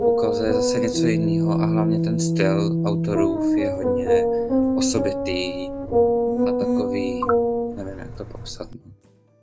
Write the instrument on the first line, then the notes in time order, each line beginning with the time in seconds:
tuba
0.00 A#3
0.47 B3
0.93 E3
3.14 E4
3.35 D#4
3.57 C#4
3.82 B3
4.06 A#3
4.49 C4
4.95 C#4
5.91 A#3
6.36 B3
7.26 A#3